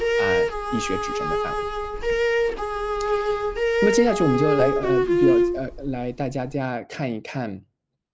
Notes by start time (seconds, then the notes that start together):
0.00 A#4
0.49 G#4
2.02 A#4
2.57 G#4
3.56 A#4
4.07 G#4
4.83 F#4
5.06 F4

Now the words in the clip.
啊医学指针的范围里面。那么接下去我们就来呃比较呃来大家家看一看，